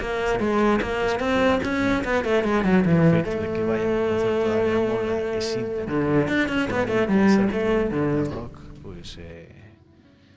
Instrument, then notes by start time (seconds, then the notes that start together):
cello
0.00 A#3
0.39 G#3
0.81 A#3
1.19 C4
1.63 C#4
2.04 B3
2.24 A3
2.43 G#3
2.64 F#3
2.85 E3
3.24 A3
5.87 D3
6.28 D4
6.48 C#4
6.70 B3
6.87 A3
7.07 G3
7.52 A3
7.90 D3